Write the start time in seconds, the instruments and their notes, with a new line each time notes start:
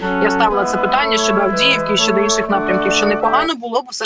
0.00 bassoon F#3, clarinet C#4, oboe F#4, flute A4
0.49 bassoon G#3, clarinet B3, oboe E4, flute B4
0.99 bassoon A3, clarinet A3, flute C#5
1.49 clarinet E3, bassoon G#3, flute B4
1.97 bassoon A3, clarinet A3, flute C#5
2.47 bassoon D3, oboe F#4, flute D5
3.21 oboe G4, flute E5